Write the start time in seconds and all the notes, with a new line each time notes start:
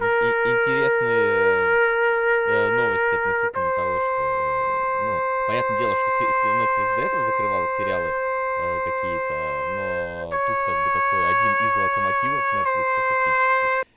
0.00 A#4
3.54 C5
10.30 C#5
12.65 C5